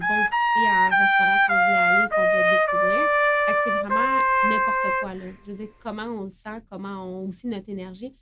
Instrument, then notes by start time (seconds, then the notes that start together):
trumpet
0.00 G#5
0.31 A#5
0.90 G5
1.48 F5
2.11 D#5
2.67 D5
3.89 C5